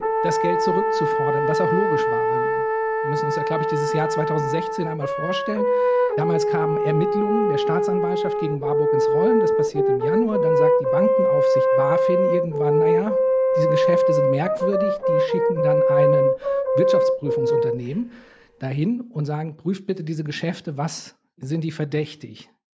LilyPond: \new Staff \with { instrumentName = "horn" } { \time 4/4 \tempo 4 = 108 a'1~ | a'1~ | a'4 cis''4 b'4 gis'4~ | gis'2.~ gis'8 a'8~ |
a'4. g'8 a'8 b'4 c''8~ | c''2~ c''8 a'4 c''8~ | c''2 dis''16 c''16 d''8 c''8 ais'8 | c''4. cis''8 c''4 ais'4 | }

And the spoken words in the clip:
das Geld zurückzufordern, was auch logisch war, weil müssen uns ja, glaube ich, dieses Jahr 2016 einmal vorstellen. Damals kamen Ermittlungen der Staatsanwaltschaft gegen Warburg ins Rollen. Das passiert im Januar. Dann sagt die Bankenaufsicht BaFin irgendwann, naja, diese Geschäfte sind merkwürdig. Die schicken dann einen Wirtschaftsprüfungsunternehmen dahin und sagen, prüft bitte diese Geschäfte, was sind die verdächtig?